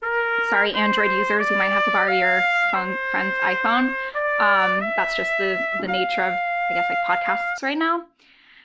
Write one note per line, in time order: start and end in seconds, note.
0.02 0.71 A#4
0.73 1.38 C5
1.38 2.07 D5
2.07 2.74 F5
2.74 4.12 C5
4.14 4.80 D5
4.80 5.84 E5
5.87 7.58 F5